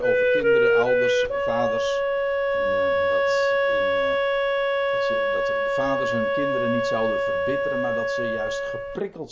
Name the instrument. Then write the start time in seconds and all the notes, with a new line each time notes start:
clarinet
0.00 B4
0.42 A#4
0.84 B4
1.29 C#5